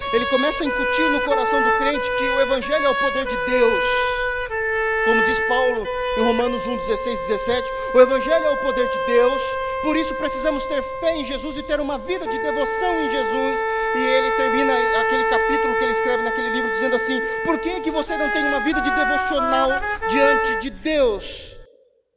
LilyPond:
\new Staff \with { instrumentName = "oboe" } { \time 4/4 \tempo 4 = 93 cis''4 b'4 a'4 b'4 | cis''4 b'2 a'4~ | a'4 b'4 c''2~ | c''1~ |
c''2. a'4~ | a'1~ | a'1 | gis'4 fis'4 e'8 fis'16 gis'16 a'4 | }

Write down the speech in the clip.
Ele começa a incutir no coração do crente que o Evangelho é o poder de Deus. Como diz Paulo em Romanos 1, 16, 17, o Evangelho é o poder de Deus, por isso precisamos ter fé em Jesus e ter uma vida de devoção em Jesus. E ele termina aquele capítulo que ele escreve naquele livro dizendo assim: Por que, que você não tem uma vida de devocional diante de Deus?